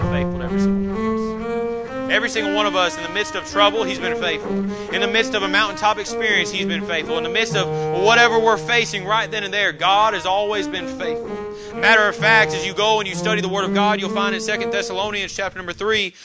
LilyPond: \new Staff \with { instrumentName = "double bass" } { \time 4/4 \tempo 4 = 128 f4 g4 a4 ais4 | c'4 d'4 dis'4. d'8 | c'8 ais8 gis8 g8 gis8 ais8 c'8 d'8 | dis'4 ais8 gis8 g8 gis8 ais4 |
dis1~ | dis4 dis'4. d'8 c'8 ais8 | gis4 ais4 dis2 | f4 g4 a4 ais4 | }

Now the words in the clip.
faithful to every single one of us. Every single one of us, in the midst of trouble, He's been faithful. In the midst of a mountaintop experience, He's been faithful. In the midst of whatever we're facing right then and there, God has always been faithful. Matter of fact, as you go and you study the Word of God, you'll find in 2 Thessalonians chapter number 3,